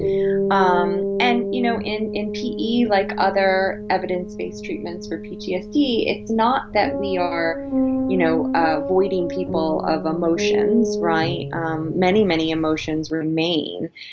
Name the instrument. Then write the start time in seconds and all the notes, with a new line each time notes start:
tuba
0.00 G3
1.74 G#3
6.83 C#4
7.70 C4
8.59 C#4
9.48 F#3
10.35 G#3
11.22 C#3